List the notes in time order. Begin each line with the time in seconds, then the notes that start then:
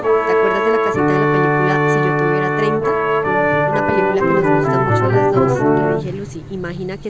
0.00 A3 E4 A4 C#5
0.94 D3 F#4 D5
2.78 A3 E4 C#5
3.23 F#3 D4 D5
3.52 D3
3.72 G3 G4 B4
3.94 F#3
4.19 E3 C4 C5
4.42 D3 D4 B4
4.63 C3 E4 A4
4.87 A2 D4 F#4
5.00 C4
5.08 B2 D4 G4
5.34 C3 C4 E4
5.46 B3
5.54 D3 A3 D4 F#4